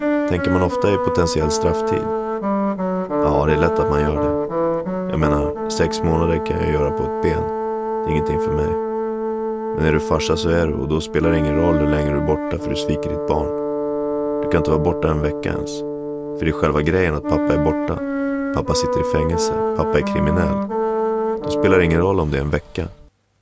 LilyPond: \new Staff \with { instrumentName = "bassoon" } { \time 4/4 \tempo 4 = 87 d'8 cis'8 b4 a4. g8 | fis8 d8 a4 d8 e8 fis8 d8 | a1~ | a1~ |
a16 d'2 d4.~ d16~ | d1~ | d4 d'4 cis'4 b4 | a4 g4 a4 d4 | }